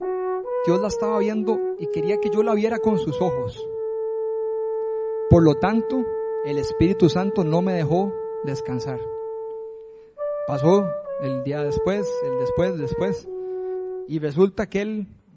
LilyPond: \new Staff \with { instrumentName = "horn" } { \time 4/4 \tempo 4 = 136 fis'4 b'4 ais'4 fis'4 | gis'2 a'4 b'4 | a'1~ | a'1~ |
a'1~ | a'2. d''4~ | d''4 cis''4 a'4 b'4~ | b'4 ais'4 fis'2 | }